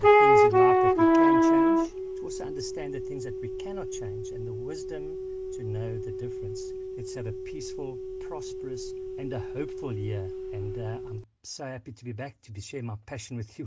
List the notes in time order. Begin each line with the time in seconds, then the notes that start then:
0.02 G#4
0.49 F#4
0.94 E4
1.86 F#4